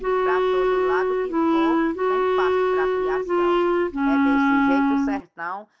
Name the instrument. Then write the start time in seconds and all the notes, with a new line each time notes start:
clarinet
0.00 F#4
1.29 E4
1.94 F#4
3.25 F4
3.91 C#4